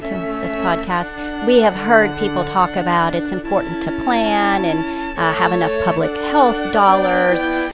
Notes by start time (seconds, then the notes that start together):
0.00 A3 C#4 A4 E5
0.86 D4 F#5
1.73 D3
2.59 D4
3.42 C#4 E4 A5
5.15 A3 A4 C#5
6.00 D4 D5 F#5
6.84 B3 D4 G5
7.28 E4